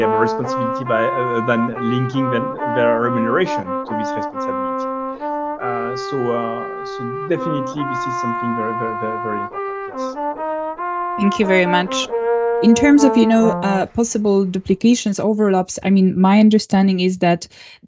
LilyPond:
\new Staff \with { instrumentName = "trombone" } { \time 4/4 \tempo 4 = 139 a4 c'4 f'2 | g'4 c'4 d'4 c'4 | d'8 c'8 d'4 c'2 | d'4 g'2.~ |
g'4 c'4 f'2~ | f'2 g'4 c'8 d'8 | dis'4 f'4. dis'8 d'8 c'8 | ais2 a4 f4 | }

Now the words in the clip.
have a responsibility by uh, than linking them, their remuneration to this responsibility. so so definitely this is something very very, very important. Yes. Thank you very much in terms of you know uh, possible duplications overlaps i mean my understanding is that